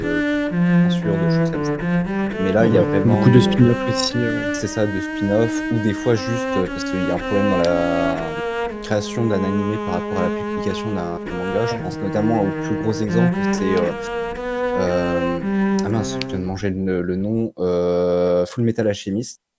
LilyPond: \new Staff \with { instrumentName = "cello" } { \time 4/4 \tempo 4 = 117 d'4 f4 e4 d8 f8 | g8 a8 d4 g4 c'4 | d'4 dis'2. | c'4 cis'4 c'4 cis'4 |
ais4 gis2.~ | gis2 ais4 dis4~ | dis4. f8 g8 gis8 ais4 | b4 c'4 g4 c4 | }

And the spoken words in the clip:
euh, pour censure, de choses comme ça. Mais là, il y a Ouais, vraiment beaucoup de une- spin-off aussi. ouais. c'est ça, de spin-off, ou des fois juste euh, parce qu'il y a un problème dans la création d'un animé par rapport à la publication d'un manga. Je Ouais. pense notamment au plus gros exemple, c'est euh, euh, ah mince, je viens de manger le, le nom, euh, Full Metal Alchemist.